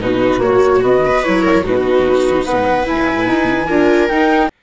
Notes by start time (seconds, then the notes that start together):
0.00 B2 D#4 F#4 B4
0.38 A#3 F#4 C#5
0.82 B3 D#5
1.04 B4
1.23 F#3 E4 C#5
1.43 A#4
1.63 B2 D#4 F#4 B4
2.44 B3 B4 F#5
2.84 E4 G#5
3.26 D#4
3.67 D4 F4 A#4
4.08 D#4 G5